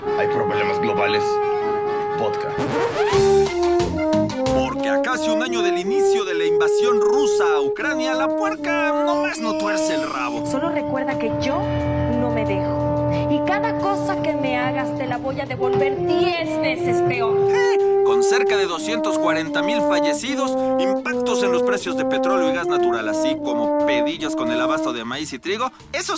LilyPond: \new Staff \with { instrumentName = "horn" } { \time 4/4 \tempo 4 = 77 gis'2.~ gis'8 ais'16 gis'16 | g'8 f'8 dis'8 c'8 cis'8 dis'8 f'8 g'8 | gis'2 dis'4 d'4 | dis'4 d'2.~ |
d'1 | g'8 f'8 dis'8 f'8 g'2 | dis'4 d'4 c'4 b4 | c'4 f'8 dis'8 d'4 dis'4 | }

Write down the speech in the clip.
hay problemas globales. Vodka. Porque a casi un año del inicio de la invasión rusa a Ucrania, la puerca nomás no tuerce el rabo. Solo recuerda que yo no me dejo. Y cada cosa que me hagas te la voy a devolver 10 veces peor. Con cerca de 240 mil fallecidos, impactos en los precios de petróleo y gas natural, así como pedillos con el abasto de maíz y trigo, eso